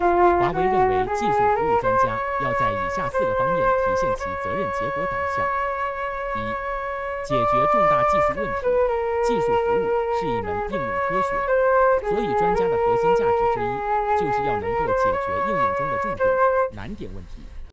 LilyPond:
\new Staff \with { instrumentName = "flute" } { \time 4/4 \tempo 4 = 115 f'4 fis'4 gis'4 ais'8 c''8 | cis''2 c''2 | cis''1~ | cis''2 d''2 |
cis''8 b'8 ais'2. | gis'8 cis''4. c''4 gis'4 | ais'2 gis'2 | ais'8 c''8 cis''2 c''4 | }